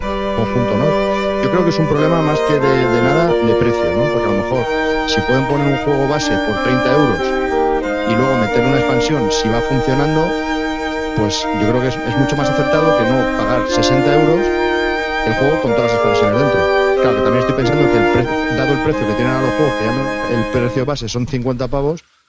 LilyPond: <<
  \new Staff \with { instrumentName = "violin" } { \time 4/4 \tempo 4 = 92 d''2. dis''4 | f''4 d''2 g''4~ | g''8 f''8 g''2. | f''2 g''2~ |
g''4. f''8 g''2~ | g''4 f''4 g''2 | f''4 g''4 dis''4 f''4 | g''4 gis''2. | }
  \new Staff \with { instrumentName = "flute" } { \time 4/4 b'2. c''4~ | c''4 ais'2.~ | ais'2 d''4 g'4 | c''4 ais'2.~ |
ais'2. d''4 | c''4. ais'2 c''8 | d''2 c''4 ais'4~ | ais'4 c''2. | }
  \new Staff \with { instrumentName = "viola" } { \time 4/4 g'1 | f'2. dis'4~ | dis'2 d'4 dis'4~ | dis'4 d'4 dis'2~ |
dis'2. d'4 | dis'4 f'2 dis'4 | ais'8 gis'8 g'2 f'4 | dis'1 | }
  \new Staff \with { instrumentName = "bassoon" } { \time 4/4 g2. c'8 ais8 | a4 ais4 ais,4 dis4 | dis'4. d'8 c'8 b8 c'8 ais8 | gis4 ais4 dis2~ |
dis4 dis'4. d'8 c'8 b8 | c'4 d'4 dis'2 | ais4 b4 c'4 d'4 | dis'4 gis2. | }
>>